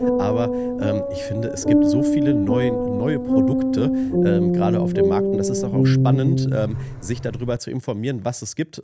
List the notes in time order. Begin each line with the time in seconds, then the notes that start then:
0.00 B3
0.80 C#4
1.65 D4
2.47 B3
3.28 C4
4.12 F3
4.94 G3
5.72 C3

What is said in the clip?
Aber ähm, ich finde, es gibt so viele neue, neue Produkte, ähm, gerade auf dem Markt. Und das ist doch auch spannend, ähm, sich darüber zu informieren, was es gibt.